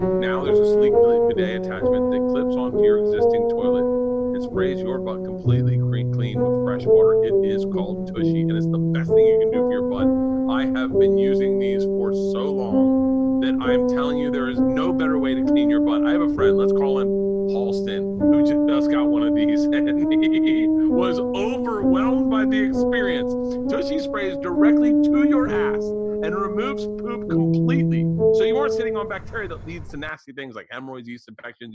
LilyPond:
\new Staff \with { instrumentName = "tuba" } { \time 4/4 \tempo 4 = 66 fis8 gis8 ais8 fis8 b4 gis8 ais8 | b4 fis4 b,4 b8 a8 | g8 fis8 e4 a8 b8 c'4 | g2 c'4 b4 |
c'4 d'4 g2 | d'2 dis'4 b4 | c'4 b4 cis'4 d'4 | gis2 e4 a4 | }